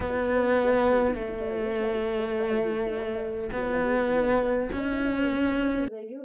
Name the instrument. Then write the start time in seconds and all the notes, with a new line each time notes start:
cello
0.00 B3
1.14 A3
3.51 B3
4.72 C#4